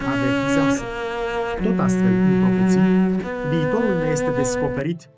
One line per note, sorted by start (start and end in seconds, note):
0.00 0.77 C#4
0.77 1.57 A#3
1.59 3.19 F#3
3.23 4.81 B3